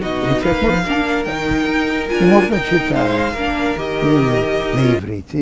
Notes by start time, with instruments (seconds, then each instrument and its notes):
0.00 cello B2, viola D#4, violin F#4 D#5
0.41 cello A#3, violin B4 F5
0.66 cello F3
0.84 cello A#3, viola D4, violin A#4
1.24 cello D#3, viola D#4, violin G5
1.66 cello D#4
2.08 cello D4, viola F4, violin G#5
2.50 viola D#4, cello D#4, violin G5
2.93 cello G#3, violin C5 F5
3.32 cello A#3, viola D4, violin A#4
3.76 cello D#3, viola G4, violin D#5
4.61 cello D#4
4.78 cello C#4, viola F4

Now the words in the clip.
Или человек может сам читать. И можно читать и на иврите,